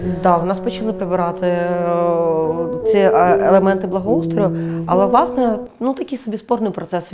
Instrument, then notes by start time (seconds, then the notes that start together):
tuba
0.03 F#3
2.43 B3
2.82 A3
3.25 G3
3.64 F#3
4.05 E3
4.91 B3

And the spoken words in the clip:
Да, в нас почали прибирати е, ці елементи благоустрою, але власне ну такий собі спорний процес.